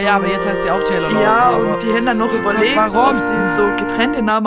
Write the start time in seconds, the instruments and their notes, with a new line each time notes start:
0.00 bassoon G3, clarinet G4, oboe A#4, flute D5
0.36 bassoon F3
0.72 bassoon D#3, flute C5
1.08 bassoon C3
1.41 bassoon F3, clarinet F4
2.17 bassoon F2, oboe A4
2.53 clarinet D#4
2.89 bassoon A#2, clarinet D4, oboe F4, flute A#4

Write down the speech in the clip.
ja, aber jetzt heißt sie auch Taylor Lautner. ja, aber und die haben dann noch Oh Gott, überlegt, warum? ob sie so getrennte Namen,